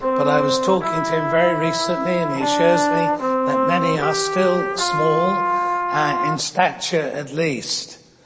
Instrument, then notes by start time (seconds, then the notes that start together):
trombone
0.01 C4
0.80 E4
2.40 D4
3.19 C4
4.00 G4
4.78 F4